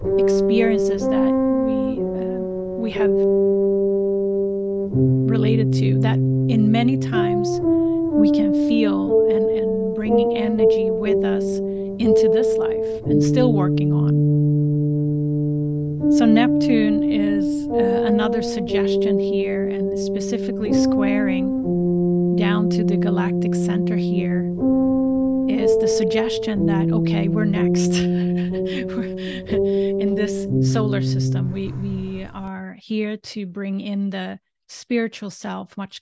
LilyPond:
\new Staff \with { instrumentName = "tuba" } { \time 4/4 \tempo 4 = 61 g4 c'4 fis4 g4~ | g4 c2~ c16 f'8 e'16~ | e'16 d'4 a4 ais8 a8 g8.~ | g16 a4 d2~ d8.~ |
d16 d'4.~ d'16 ais4 g4~ | g4 c'4 f2~ | f4 c'4 a4 e4 | f4 fis4 g4 c4 | }